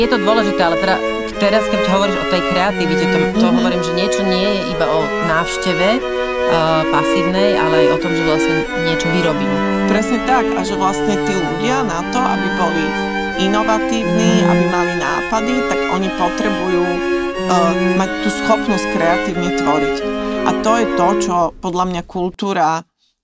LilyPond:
<<
  \new Staff \with { instrumentName = "violin" } { \time 4/4 \tempo 4 = 90 cis''2 dis''4 e''4 | fis''4 dis''2~ dis''8 e''8 | fis''4 dis''4 cis''4 b'4 | fis''8 g''8 fis''4 e''2 |
fis''2 g''2~ | g''4 gis''2 f''4 | gis''2 ais''8 gis''8 fis''4 | gis''8 fis''8 f''4 dis''4 cis''4 | }
  \new Staff \with { instrumentName = "violin" } { \time 4/4 gis'4 cis''4 c''4 cis''4 | ais'4 b'2. | cis''4 b'4 ais'4 b'4 | ais'4 b'2 a'4~ |
a'2 ais'2 | c''2. cis''4 | dis''4 cis''2. | c''4 gis'4. fis'8 f'4 | }
  \new Staff \with { instrumentName = "viola" } { \time 4/4 e'2 gis'2 | ais'4 fis'2 gis'4 | fis'2 e'4 fis'4 | e'4 d'2 cis'4 |
d'1 | e'4 f'2 gis'4 | dis'4 f'4 fis'8 f'8 dis'8 cis'8 | dis'4 cis'4 c'4 cis'8 f'8 | }
  \new Staff \with { instrumentName = "cello" } { \time 4/4 cis'4 a4 gis4 cis'4 | fis4 b2 ais8 gis8 | ais4 b4 cis'4 d'4 | cis'4 b8 a8 g4 a4 |
d2 g2 | c'4 f4 f'4 cis'4 | c'4 cis'4 fis4 gis4~ | gis4 cis'4 gis4 ais8 gis8 | }
>>